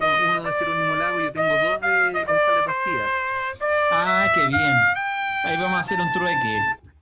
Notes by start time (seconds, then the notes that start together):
0.00 D#5
0.44 D5
1.36 D#5
1.81 F5
2.13 D#5
2.27 D5
2.67 C5
3.60 D5
4.05 E5
4.51 F5
4.95 G5
5.86 A5